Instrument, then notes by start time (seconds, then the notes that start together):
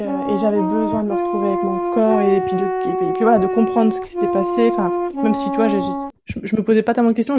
saxophone
0.00 C#4
0.51 D#4
1.04 F4
2.02 F#4
4.10 F4
5.09 C#4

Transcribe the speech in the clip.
euh, et j'avais besoin de me retrouver avec mon corps et puis de, et puis, et puis voilà, de comprendre ce qui s'était passé. Enfin, même si tu vois, j'ai, j'ai- je, je me posais pas tellement de questions,